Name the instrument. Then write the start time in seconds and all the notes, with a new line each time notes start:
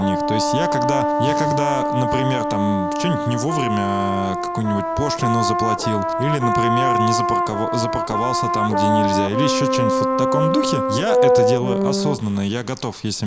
trombone
0.00 D4
3.47 F4
4.63 E4
5.20 F4
5.81 E4
6.40 F4
7.51 E4
8.12 F4
8.71 D4
9.30 C4
11.05 B3
11.60 G3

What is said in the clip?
них. То есть я когда, я когда, например, там что-нибудь не вовремя э, какую-нибудь пошлину заплатил, или, например, не запарковал, запарковался там, где нельзя, или еще что-нибудь в таком духе, я это делаю осознанно. Я готов, если